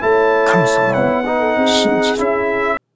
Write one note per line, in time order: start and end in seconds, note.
0.00 0.94 A3
0.00 1.24 E4
0.00 1.25 C#5
0.00 0.93 A5
0.93 1.56 B3
0.93 2.17 F#5
1.25 2.16 D#4
1.25 1.39 B4
1.39 1.55 A4
1.56 2.18 C4
1.56 2.77 G#4
2.16 2.77 C#4
2.16 2.77 E4
2.16 2.77 E5